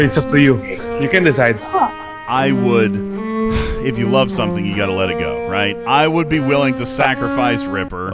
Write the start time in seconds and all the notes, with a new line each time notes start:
0.00 C4
0.79 A#3
1.18 G#3
1.57 D#4
2.38 G3
3.17 A3
3.94 G3
4.33 F3
4.74 A#3
6.34 C4
7.12 C#4